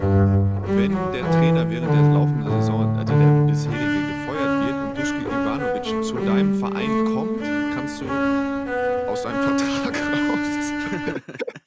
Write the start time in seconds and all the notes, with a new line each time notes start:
0.00 G2
0.66 G3
0.93 F#3
1.25 E3
1.86 D3
2.47 A2
3.08 D3
3.71 D4
4.33 C#4
4.95 D4
5.29 C#4
5.58 B3
5.85 A3
6.19 G3
6.79 A3
7.40 D4
8.07 C#4
8.66 B3
9.28 C#4
9.91 D4